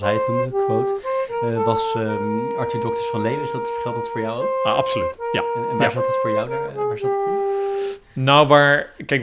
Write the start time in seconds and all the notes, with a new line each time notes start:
0.00 C5
0.48 G4
1.03 C5
1.27 A#4
1.51 A4
2.05 A#4
4.37 C5
5.18 A#4
5.93 C5
6.45 A#4
6.72 G#4
6.97 G4